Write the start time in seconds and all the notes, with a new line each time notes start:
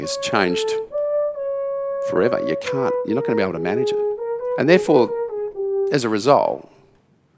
0.00 C#5
0.43 A4
0.90 D5
1.34 C#5
2.64 B4
3.07 A#4
3.53 G#4
4.17 A#4
4.39 B4
4.63 G#4
4.85 B4
5.08 A#4
5.29 G#4
5.54 G4